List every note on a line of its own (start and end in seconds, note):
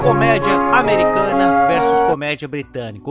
0.00 0.40 C#3
0.00 0.41 C#4
0.00 0.40 F4
0.00 0.84 C#5
0.40 0.83 C#4
0.40 0.84 F4
0.40 1.70 G#4
0.84 1.29 C4
0.84 1.27 D#4
0.84 1.27 D#5
1.28 2.14 C#4
1.28 1.71 C#4
1.28 1.71 F5
1.71 2.14 A#3
1.71 2.14 A#4
1.71 2.14 F#5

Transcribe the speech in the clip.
Comédia americana versus comédia britânica.